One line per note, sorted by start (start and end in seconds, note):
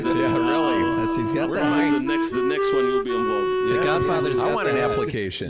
0.00 1.53 E4
1.55 2.03 D4
2.03 2.28 E4
2.29 2.54 F#4
2.54 3.05 G4
3.06 4.58 F#4
4.58 5.08 G#4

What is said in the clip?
yeah, really. That's he's got We're that. The next the next one you'll be involved. The Godfather's I got want an application.